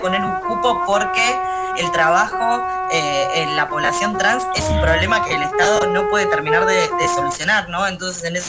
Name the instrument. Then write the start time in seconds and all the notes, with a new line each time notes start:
trombone
0.00 F#4
0.43 F4
0.93 F#4
1.81 F4
2.31 F#4
3.69 F4
4.13 F#4
4.59 D#4
5.05 F4
5.31 F#4
5.52 G#4
6.46 A4
6.90 F4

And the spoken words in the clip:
poner un cupo porque el trabajo eh, en la población trans es un problema que el Estado no puede terminar de, solucionar, ¿no? Entonces, en ese